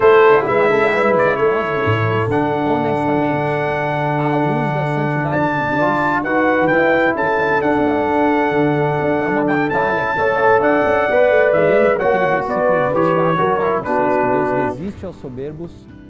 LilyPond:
<<
  \new Staff \with { instrumentName = "trumpet" } { \time 4/4 \tempo 4 = 130 c''4 e''4. d''8 cis''4~ | cis''4 fis''2.~ | fis''2.~ fis''8 a''8~ | a''4. fis''4 g''4 a''8~ |
a''8 fis''2.~ fis''8~ | fis''8 g''8 a''2 fis''4~ | fis''4 e''4 fis''4 d''4 | cis''2 b'2 | }
  \new Staff \with { instrumentName = "horn" } { \time 4/4 a'4 b'8 a'8 b'4 a'4~ | a'1~ | a'1~ | a'8 d''4 b'2 a'8~ |
a'1~ | a'2 cis''4 d''4~ | d''2 cis''4 b'4~ | b'4 ais'4 fis'2 | }
  \new Staff \with { instrumentName = "trombone" } { \time 4/4 e'1~ | e'4 d'2.~ | d'1~ | d'8 f'4 fis'4 e'4.~ |
e'8 d'2.~ d'8~ | d'4 e'4 a'2 | b'2 fis'2 | g'4 fis'8 e'8 d'2 | }
  \new Staff \with { instrumentName = "tuba" } { \time 4/4 a4 gis2 a4 | a,4 d2.~ | d2.~ d8 d'8~ | d'4. dis'4 e'4 cis'8~ |
cis'8 d'2 d4 d'8~ | d'4 cis'4 a4 d'8 cis'8 | b8 a8 gis4 ais4 b4 | e4 fis4 b2 | }
>>